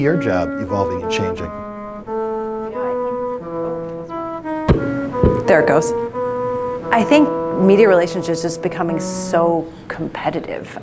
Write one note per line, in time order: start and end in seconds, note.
0.00 0.67 C#4
0.67 1.00 B3
1.00 1.34 A3
1.35 2.04 G#3
2.05 2.71 A3
2.71 3.39 B3
3.39 4.08 E3
4.08 4.42 E4
4.43 4.75 D#4
4.75 5.09 C#4
5.11 5.43 B3
5.43 6.11 A#3
6.11 6.80 B3
6.81 8.86 E3
8.87 9.55 F#3